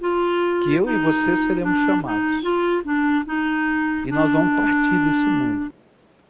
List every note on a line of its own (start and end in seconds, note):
0.00 0.81 F4
0.83 1.61 D#4
1.61 2.02 D4
2.03 2.42 D#4
2.42 2.82 F4
2.84 3.24 D4
3.25 4.06 D#4
4.08 5.70 D4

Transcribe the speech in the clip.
que eu e você seremos chamados. E nós vamos partir desse mundo.